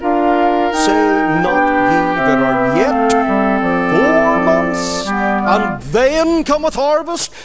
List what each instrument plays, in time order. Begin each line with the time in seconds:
0.00 bassoon D4, clarinet F4, oboe A#4, flute F5
0.71 bassoon D#4, clarinet D#4, flute G5
1.42 bassoon B3, oboe G4
1.49 clarinet D4
2.15 bassoon C4, clarinet C4, flute E5
2.50 bassoon B3
2.87 bassoon A3, oboe A4, flute F5
3.23 bassoon G3, flute E5
3.61 bassoon F3, flute D5
3.97 bassoon E3
4.33 bassoon F3
5.04 bassoon G3, clarinet B3, oboe G4
5.43 oboe F4